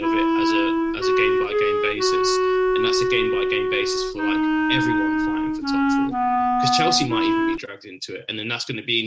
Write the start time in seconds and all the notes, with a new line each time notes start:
0.00 E4
0.98 F#4
1.48 G#4
1.96 F#4
4.15 D#4
5.61 C#4
6.10 B3
7.07 E4